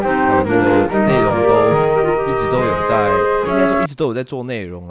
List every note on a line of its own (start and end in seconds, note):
0.00 0.44 C4
0.00 0.45 D#4
0.00 0.43 G4
0.00 0.44 C5
0.44 0.66 A#3
0.44 0.88 D4
0.44 0.88 F4
0.44 0.87 A#4
0.67 0.89 G#3
0.88 1.07 G3
0.88 1.07 D#4
0.88 2.59 A#4
0.88 1.30 D#5
1.07 1.28 D#3
1.07 1.29 G4
1.30 1.71 A#3
1.30 1.42 F4
1.30 1.73 D5
1.42 1.53 G4
1.53 1.94 G#4
1.71 2.56 D#3
1.71 3.44 D#5
1.94 2.04 G4
2.04 2.15 F4
2.15 2.58 G4
2.56 3.42 G#3
2.56 3.86 G#4
2.56 3.45 C5
3.45 3.86 C#4
3.45 3.86 C#5
3.45 3.86 E5